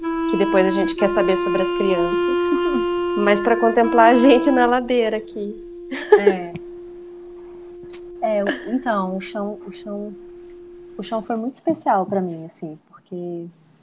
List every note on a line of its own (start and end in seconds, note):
0.00 0.94 E4
0.95 3.77 F4
3.80 4.70 E4
4.70 11.27 F4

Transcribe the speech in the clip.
que depois a gente quer saber sobre as crianças. Mas para contemplar a gente na ladeira aqui. É. é. então, o chão, o chão, o chão foi muito especial para mim, assim, porque